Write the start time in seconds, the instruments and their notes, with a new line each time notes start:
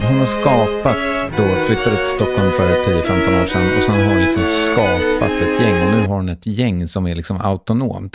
0.00 cello G#3, viola G#4, violin C5 D#5
0.85 cello C#4, violin C#5 E5
1.29 cello D#3, viola F#4, violin B4 F#5
1.74 cello A#3, violin C#5
2.16 cello B3, violin B4 D#5
3.03 cello C#4, viola E4, violin A#4 E5
3.47 cello D#4, viola F#4, violin B4 F#5
3.91 cello E4, viola E4, violin G#5
4.34 cello A3, violin C#5 F#5
4.78 cello B3, viola D#4, violin B4
4.97 violin A4
5.20 cello C4, violin G#4 G#5